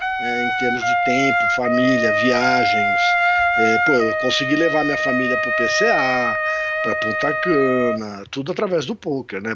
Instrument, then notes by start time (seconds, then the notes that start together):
trumpet
0.00 F#5
0.80 F5
1.63 D#5
2.40 F5
3.99 D#5